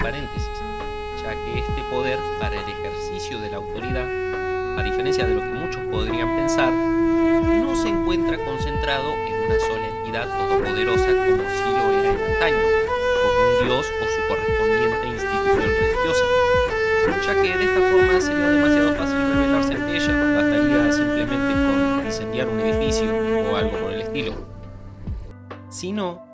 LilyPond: \new Staff \with { instrumentName = "cello" } { \time 4/4 \tempo 4 = 79 gis'1~ | gis'4 fis'2. | e'2. a'4~ | a'4. g'8 fis'4 g'4 |
a'4 b'4 a'2 | g'8 a'8 b'4 a'8 g'8 fis'4 | d'4 cis'4 d'2 | cis'4 a2. | }